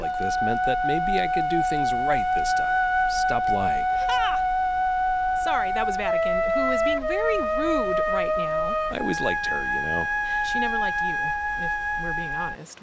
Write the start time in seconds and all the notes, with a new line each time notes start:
0.00 F#5
6.03 E5
7.00 D#5
8.96 G#5